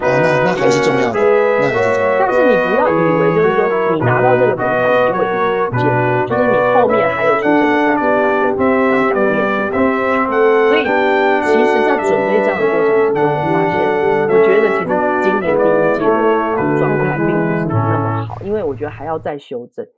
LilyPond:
<<
  \new Staff \with { instrumentName = "trumpet" } { \time 4/4 \tempo 4 = 105 b'4 fis''4 e''2 | dis''4 cis''2 b'4 | dis''4 cis''4 b'4 d''4 | e''4 fis''4 d''4 e''4 |
d''4 e''4 fis''4 g''4 | fis''4 e''2 fis''4~ | fis''4 e''4 d''4 e''16 d''8. | cis''4 b'2 a'4 | }
  \new Staff \with { instrumentName = "horn" } { \time 4/4 fis'2 b'4 cis''4 | b'2 ais'4 fis'4 | b'4 ais'4 fis'4 b'4~ | b'8 a'4. g'2~ |
g'2 a'4 g'4 | fis'4 b'4 a'4. g'8 | a'4. g'8 fis'4 e'4~ | e'4 fis'4 e'2 | }
  \new Staff \with { instrumentName = "trombone" } { \time 4/4 dis'4 cis'4 gis'4 fis'4~ | fis'4 gis'4 fis'8 e'8 dis'4 | fis'2 d'4 fis'4 | e'4 d'2 c'4 |
g4 c'2 d'4~ | d'2 cis'4 d'4~ | d'4 cis'4 d'4 b4 | a4. gis16 fis16 gis4 cis'4 | }
  \new Staff \with { instrumentName = "tuba" } { \time 4/4 b4 ais4 gis4 ais4 | b4 e4 fis4 b,4 | b4 fis4 b,4 b4 | cis'4 d'4 b4 c'4 |
b4 c'4 a4 b4 | a4 g4 a4 d8 e8 | fis8 g8 a4 b4 gis4 | a4 d4 e4 a,4 | }
>>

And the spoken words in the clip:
哦，那那还是重要的。那还是重要，但是你不要以为就是说你拿到这个门槛你就会赢，不见得。就是你后面还有书审的三十趴，跟刚刚讲面试三十趴。所以其实，在准备这样的过程之中，我发现，我觉得其实今年第一届的呃状态并不是那么好，因为我觉得还要再修正。